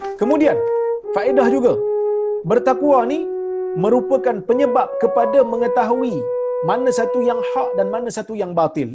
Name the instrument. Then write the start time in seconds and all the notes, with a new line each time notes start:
horn
0.00 G4
0.20 G#4
0.41 A#4
1.04 G#4
1.24 G4
1.61 G#4
2.46 F#4
4.47 B4
4.85 C#5
5.47 B4
5.88 A#4
6.08 B4